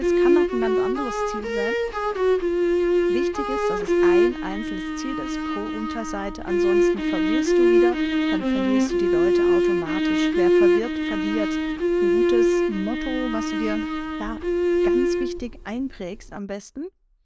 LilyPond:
\new Staff \with { instrumentName = "viola" } { \time 4/4 \tempo 4 = 125 f'4 fis'4 gis'4 ais'4 | gis'8 fis'8 f'2 gis'4 | f'4 dis'2.~ | dis'4. f'4 dis'4 f'8~ |
f'8 dis'4 c'4 f'4.~ | f'8 dis'4 f'4 dis'4.~ | dis'8 f'2 dis'4.~ | dis'2 f'2 | }